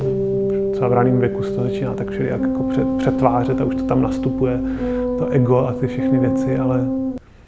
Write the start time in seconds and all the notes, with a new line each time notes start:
0.00 G3
2.37 C4
4.78 B3
5.97 C4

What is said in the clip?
třeba v raném věku se to začíná tak všelijak jako přetvářet a už to tam nastupuje, to ego a ty všechny věci, ale